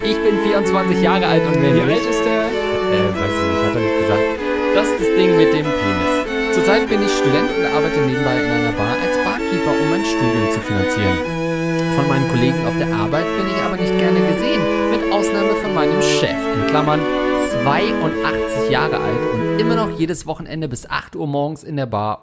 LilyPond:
<<
  \new Staff \with { instrumentName = "violin" } { \time 4/4 \tempo 4 = 96 a'2 b'4 cis''4 | d''4 e''4 c''4 b'4 | a'4 e''4 fis''4 g''4~ | g''4 fis''4 gis''4 a''4~ |
a''4 fis''4 gis''2~ | gis''4 e''4 d''2 | cis''4 d''4 e''4 d''4~ | d''4 cis''4 b'2 | }
  \new Staff \with { instrumentName = "violin" } { \time 4/4 e'4 fis'8 a'4 gis'8 a'4~ | a'4 b'4 a'4 gis'4 | a'4 b'4 a'4 g'4 | a'2 b'4 a'4 |
cis''4 b'2.~ | b'4 cis''4 a'4 b'4 | a'2~ a'8 g'8 fis'4 | e'2 fis'4 e'4 | }
  \new Staff \with { instrumentName = "viola" } { \time 4/4 cis'2 e'2 | fis'4 e'2 d'4 | e'4 d'4 c'4 d'4 | a4 d'2 e'4~ |
e'4 dis'4 e'2~ | e'2 fis'4 e'4~ | e'4 fis'4 cis'4 d'4 | b4 a2 gis4 | }
  \new Staff \with { instrumentName = "cello" } { \time 4/4 a8 gis8 fis4 e4 a4 | gis8 fis8 gis4 a4 b4 | c'4 b4 a4 b4 | cis'4 d'4 b4 cis'4 |
a4 b4 e2~ | e4 a8 gis8 fis4 gis4 | a4 d4 a4 b4 | gis4 a4 dis4 e4 | }
>>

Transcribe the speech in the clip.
Ich bin 24 Jahre alt und männlich. Wie alt ist der? Äh, weiß ich nicht, hat er nicht gesagt. Das ist das Ding mit dem Penis. Zurzeit bin ich Student und arbeite nebenbei in einer Bar als Barkeeper, um mein Studium zu finanzieren. Von meinen Kollegen auf der Arbeit bin ich aber nicht gerne gesehen, mit Ausnahme von meinem Chef, in Klammern 82 Jahre alt und immer noch jedes Wochenende bis 8 Uhr morgens in der Bar